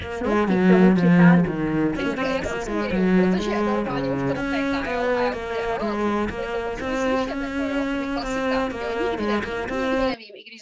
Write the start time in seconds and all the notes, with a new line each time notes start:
0.00 A#3
0.24 G#3
0.47 F#3
0.96 F3
1.46 D#3
1.95 C#4
2.17 C4
2.44 A#3
2.66 G#3
2.91 F#3
3.37 G#3
3.88 C#3
4.35 C#4
4.85 B3
5.32 A#3
5.80 G#3
6.29 A#3
6.80 C4
7.28 C#4
8.22 C4
8.71 A#3
9.18 G#3
9.44 A#3
9.68 C4